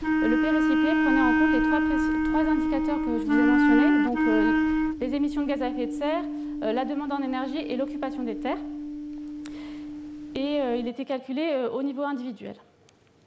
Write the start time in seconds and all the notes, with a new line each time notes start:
0.01 D#4
3.26 D4
4.12 D#4
4.93 D4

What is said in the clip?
le PRCP prenait en compte les trois, indicateurs que je vous ai mentionnés. Les émissions de gaz à effet de serre, euh, la demande en énergie et l'occupation des terres. Et euh, il était calculé euh, au niveau individuel.